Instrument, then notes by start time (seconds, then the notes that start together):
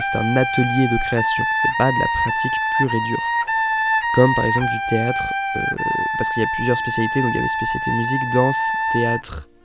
trumpet
0.00 G5
1.16 A5
1.72 A#5
2.28 A5
2.87 A#5
3.47 A5
4.02 A#5
4.60 G5
5.77 A5